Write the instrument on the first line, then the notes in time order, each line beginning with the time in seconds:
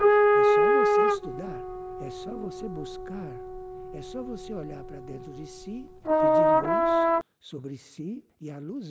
trombone
0.00 G#4
1.15 F#4
6.05 D#4
6.63 E4